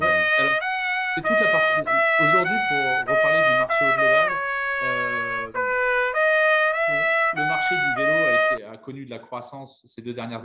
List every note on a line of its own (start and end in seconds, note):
0.01 0.61 D#5
0.61 1.22 F#5
1.23 1.84 D#5
1.85 2.44 E5
2.44 3.05 F#5
3.06 3.67 D#5
3.68 3.97 E5
3.97 4.27 D#5
4.28 5.50 C#5
5.54 6.13 B4
6.13 6.73 D#5
6.73 7.34 E5
7.36 7.96 F#5
7.96 8.57 D#5